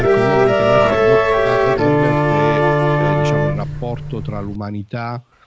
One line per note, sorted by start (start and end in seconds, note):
0.00 0.88 G3
0.00 0.47 G4
0.00 0.46 A#4
0.00 1.77 E5
0.47 0.91 A#4
0.47 0.89 D5
0.89 1.77 A3
0.89 1.33 A4
0.89 1.77 C#5
1.33 1.77 G4
1.77 3.53 D3
1.77 3.53 F4
1.77 3.53 A4
1.77 3.55 D5